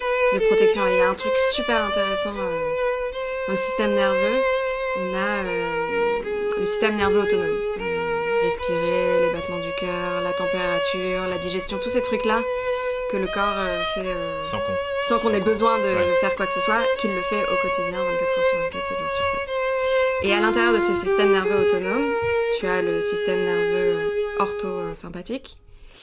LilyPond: \new Staff \with { instrumentName = "violin" } { \time 4/4 \tempo 4 = 77 b'8 a'8 b'8 c''8 d''4 b'4 | c''2. ais'4 | gis'2 ais'4 b'4 | cis''2. b'4~ |
b'4 dis''4 cis''2 | c''4 cis''8 c''16 cis''4~ cis''16 c''4 | cis''4 c''4 f'4 g'8 gis'8 | ais'4 gis'2. | }